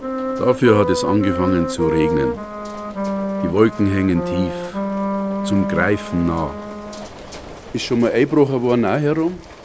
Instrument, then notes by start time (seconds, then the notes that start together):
bassoon
0.00 C4
0.62 B3
1.18 C4
1.77 A#3
2.34 G#3
2.94 G3
3.53 G#3
4.12 F3
4.72 G3
5.88 G#3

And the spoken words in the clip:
Dafür hat es angefangen zu regnen. Die Wolken hängen tief, zum Greifen nah. Ist schon mal eingebrochen worden auch herum?